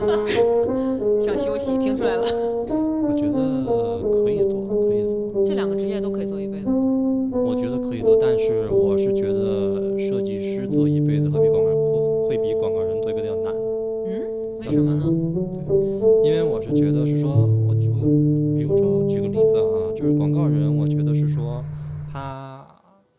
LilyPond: \new Staff \with { instrumentName = "tuba" } { \time 4/4 \tempo 4 = 90 gis8 ais8 c'8 gis8 cis'8 c'8 ais4 | dis'8 d'8 c'8 ais8 gis8 g8 gis4 | g2 c'4 b4 | a4 g2. |
d4 a2.~ | a2 d8 e8 fis8 g8 | a4 d4 a,4 d4 | g4 a4 d2 | }